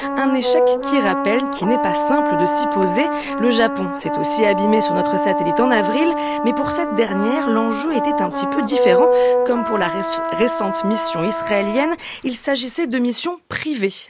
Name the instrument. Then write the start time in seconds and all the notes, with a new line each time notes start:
trombone
0.00 C#4
0.40 B3
0.79 C#4
1.64 D4
3.24 C#4
4.02 D4
7.08 C#4
7.92 D4
8.30 C#4
8.69 B3
9.54 E4